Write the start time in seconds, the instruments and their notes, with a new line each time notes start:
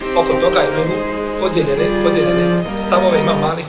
0.00 cello C4, viola D#4, violin G4 C5
0.44 cello A#3
0.86 cello G#3, violin G#4
1.76 cello G3, viola F4, violin D5
2.20 cello F3
2.61 viola A#3, violin A#4 D#5
2.67 cello G3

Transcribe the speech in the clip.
oko toga imaju podijeljene, podijeljene stavove. Imam mali